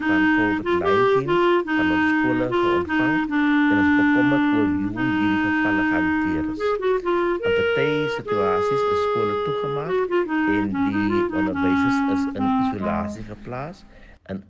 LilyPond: \new Staff \with { instrumentName = "clarinet" } { \time 4/4 \tempo 4 = 146 dis'4. f'8 g'4 f'4 | dis'2 f'4 dis'4 | d'1 | dis'1 |
gis'8 fis'8 f'4 ais'2 | gis'1 | fis'8 f'8 dis'4 cis'8 dis'8 f'8 dis'8 | cis'2 c'4 gis4 | }